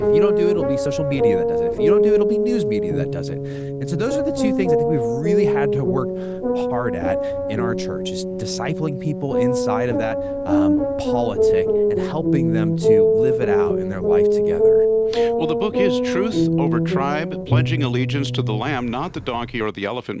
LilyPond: \new Staff \with { instrumentName = "tuba" } { \time 4/4 \tempo 4 = 103 gis4 cis'4 ais4 gis4~ | gis4 cis2 cis'8 c'8 | ais4 gis4 fis4 b4 | cis'4 fis2. |
b4 cis'4 d'8 cis'8 b8 a8 | gis8 fis8 e4 a4 gis8 fis8 | gis4 a4 ais4 b4 | e4 fis4 b,2 | }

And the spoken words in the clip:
If you don't do it, it'll be social media that does it. If you don't do it, it'll be news media that does it. And so those are the two things I think we've really had to work hard at in our church is discipling people inside of that um, politic and helping them to live it out in their life together. Well, the book is Truth Over Tribe, Pledging Allegiance to the Lamb, not the donkey or the elephant.